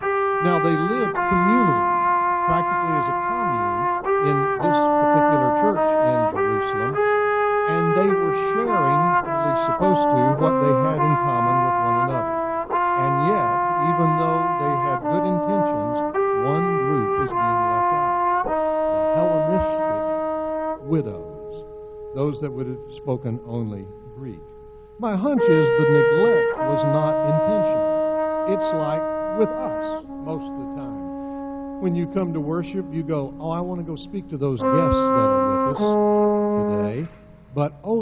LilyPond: \new Staff \with { instrumentName = "trombone" } { \time 4/4 \tempo 4 = 52 g'4 f'2~ f'8 g'8 | d'4 dis'8 g'8 gis'4 g'8 f'8 | e'8 d'8 c'8 f'4 e'8 f'4~ | f'4 d'4 g'4 f'4 |
dis'2 gis'2~ | gis'2 ais'4 dis'4~ | dis'2 cis'2~ | cis'2 c'4 gis4 | }